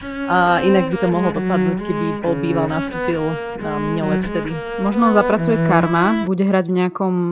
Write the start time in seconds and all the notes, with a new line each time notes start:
0.01 C#4
0.47 C4
0.91 A#3
1.12 G#3
1.35 F#3
1.78 G#3
2.26 C#3
2.70 C#4
2.91 B3
3.14 A#3
3.59 G#3
4.01 F#3
4.25 G#3
4.48 A#3
4.92 B3
5.37 E3
5.83 E4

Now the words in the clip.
A inak by to mohlo dopadnúť, keby bol býval nastúpil minulý vtedy. Možno zapracuje karma, bude hrať v nejakom,